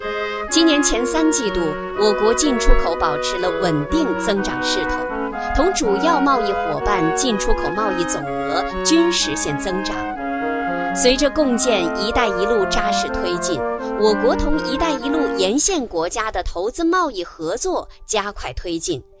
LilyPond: <<
  \new Staff \with { instrumentName = "flute" } { \time 4/4 \tempo 4 = 124 dis''4 cis''2. | dis''4 e''4 dis''4 cis''4~ | cis''4 b'2 f''4 | fis''4 f''4 fis''4 gis''4~ |
gis''4 f''4 ais''4 gis''4~ | gis''8 fis''8 f''2 dis''4~ | dis''4 d''4 f''4 c''4 | d''8 c''4 ais'8 c''4 ais'4 | }
  \new Staff \with { instrumentName = "oboe" } { \time 4/4 c''4 gis'4 ais'2 | b'4 cis''4 b'2 | ais'4 fis'2 gis'4 | ais'4 b'4 cis''4 dis''8 gis'8 |
dis''4 cis''2. | c''4 gis'2~ gis'8. fis'16 | f'1~ | f'4 g'8 ais'4 a'8 f'4 | }
  \new Staff \with { instrumentName = "clarinet" } { \time 4/4 gis'4 f'2 fis'4~ | fis'2. gis'4 | fis'8 e'8 dis'4. cis'8 b4 | cis'4 gis'4 fis'4. f'8 |
dis'4 gis'4 fis'8 f'8 dis'8 cis'8 | dis'4 cis'2~ cis'8 c'8~ | c'4 ais4 a8 ais8 c'8 a8 | ais8 c'8 d'4 dis'4 cis'4 | }
  \new Staff \with { instrumentName = "bassoon" } { \time 4/4 gis4 cis'4 ais4 fis4 | b4 ais4 b4 e4 | fis4 b,4 b8 a8 gis4 | fis4 gis4 ais4 b4 |
c'4 cis'4 fis4 gis4~ | gis4 cis8 dis8 f8 fis8 gis4 | a4 ais4 f8 g8 a8 f8 | ais8 a8 g4 f4 ais4 | }
>>